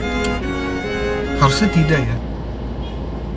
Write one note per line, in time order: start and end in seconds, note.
0.00 0.42 G#3
0.00 0.41 B3
0.00 0.40 G#4
0.00 0.41 F5
0.40 0.83 A#3
0.40 0.82 C#4
0.40 0.80 F#4
0.40 1.24 F#5
0.80 1.25 G#3
0.80 1.24 C4
0.80 2.04 G#4
1.24 2.04 C#4
1.24 2.04 F5